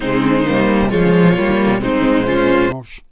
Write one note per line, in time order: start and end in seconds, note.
0.00 0.46 G#3
0.00 0.44 C4
0.00 0.89 D#4
0.00 0.90 C5
0.45 0.92 G3
0.45 0.89 A#3
0.89 1.37 F3
0.89 1.34 G#3
0.89 1.80 F4
0.89 1.81 C#5
1.37 1.80 G3
1.37 1.80 A#3
1.80 2.71 G#3
1.80 2.25 C4
1.80 2.26 D#4
1.80 2.72 C5
2.25 2.71 C#4
2.25 2.71 F4